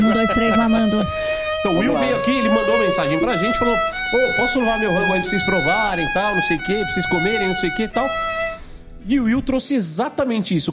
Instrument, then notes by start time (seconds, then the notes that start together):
violin
0.00 E5
0.67 D#5
1.95 C#5
3.28 E5
3.92 F#5
4.59 G#5
5.25 F#5
5.92 G#5
6.58 F#5
7.93 E5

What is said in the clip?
Um, dois, três, mamando. Então o Will lá. veio aqui, ele mandou mensagem pra gente, falou: Ô, posso levar meu rango aí pra vocês provarem tal, não sei o que, pra vocês comerem, não sei o que tal. E o Will trouxe exatamente isso.